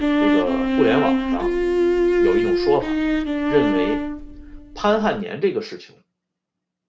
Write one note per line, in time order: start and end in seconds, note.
0.00 0.45 D4
0.45 1.39 C4
1.39 2.80 F4
2.81 3.25 D#4
3.25 4.18 D4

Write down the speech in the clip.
这个互联网上有一种说法，认为潘汉年这个事情。